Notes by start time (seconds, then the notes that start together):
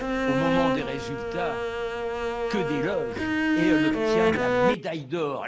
0.00 C4
0.79 A#3
3.18 D#4
3.94 A3
4.36 B3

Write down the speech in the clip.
au moment des résultats, que d'éloges. Et elle obtient la médaille d'or.